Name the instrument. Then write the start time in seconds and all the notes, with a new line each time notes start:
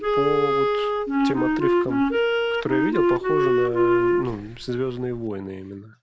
clarinet
0.00 G#4
1.06 C#4
1.33 D#4
1.58 F4
1.86 C#4
2.10 A#4
2.65 D#4
2.91 F4
3.20 F#4
3.71 F4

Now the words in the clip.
По вот тем отрывкам, которые я видел, похоже на ну, Звездные войны именно.